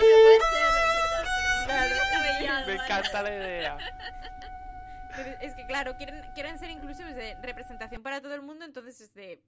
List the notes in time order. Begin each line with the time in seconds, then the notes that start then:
0.00 A4
0.39 E5
1.25 F#5
1.68 G5
2.49 F#5